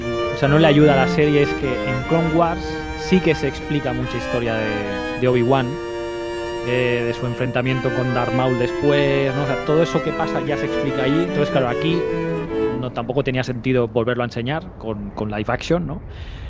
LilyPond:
<<
  \new Staff \with { instrumentName = "violin" } { \time 4/4 \tempo 4 = 149 d''4 dis''4 f''4 g''4 | f''2 g''2~ | g''2 gis''4 g''4 | gis''4 ais''2.~ |
ais''2. g''4~ | g''4 a''2 g''8 f''8 | e''2 cis''8 d''8 e''4 | d''4 cis''8 b'4. a'4 | }
  \new Staff \with { instrumentName = "violin" } { \time 4/4 ais'2 a'4 g'4 | c''4 ais'2.~ | ais'2 c''8 d''8 dis''4~ | dis''4 d''2.~ |
d''2. c''4~ | c''2 d''2~ | d''8 c''8 b'4 a'2~ | a'8 gis'8 a'4. gis'8 e'4 | }
  \new Staff \with { instrumentName = "viola" } { \time 4/4 f'4 g'4 c'8 d'8 dis'4~ | dis'4 d'4 dis'2~ | dis'2. d'4 | dis'4 f'2.~ |
f'2. e'8 f'8 | g'8 e'8 f'2 g'4~ | g'4 e'2~ e'8 cis'8 | d'8 e'8 fis'4 e'8. d'16 cis'4 | }
  \new Staff \with { instrumentName = "cello" } { \time 4/4 ais8 a8 g4 f4 dis4 | gis4 ais4 dis2~ | dis4 dis'4 c'4 b4~ | b4 ais2.~ |
ais2. c'8 d'8 | e'8 c'8 f'8 e'8 d'8 c'8 b4 | c'4 gis4 a8 b8 cis'4 | fis8 e8 d4 e4 a,4 | }
>>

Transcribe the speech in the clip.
o sea, no le ayuda a la serie es que en Clone Wars sí que se explica mucha historia de, de Obi-Wan, eh, de su enfrentamiento con Darth Maul después, ¿no? O sea, todo eso que pasa ya se explica allí. Entonces, claro, aquí no tampoco tenía sentido volverlo a enseñar con, con live action, ¿no?